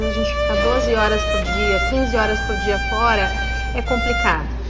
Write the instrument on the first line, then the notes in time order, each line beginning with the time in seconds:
violin
0.01 D5
0.95 D#5
1.44 F5
1.95 G5
3.85 F5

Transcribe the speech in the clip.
a gente fica 12 horas por dia, 15 horas por dia fora, é complicado.